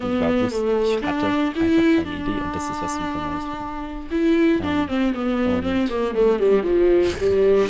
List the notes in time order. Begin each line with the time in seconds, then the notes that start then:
0.00 B3
0.51 A3
1.01 D4
1.55 E4
2.04 D4
4.10 E4
4.62 D4
4.88 C4
5.14 B3
5.62 C4
5.89 A#3
6.14 A3
6.39 G3
6.62 F3
7.20 G3